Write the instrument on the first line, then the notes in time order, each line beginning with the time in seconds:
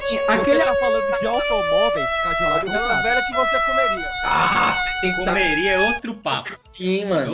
violin
0.00 C#5
1.33 D5
1.96 E5
2.66 F#5
3.32 E5
3.96 F#5
5.32 G#5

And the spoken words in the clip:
Se aquele. você tá falando de automóveis, Cadillac é Aquela velha que você comeria. Ah, você tem que estar Comeria é outro papo, é mano.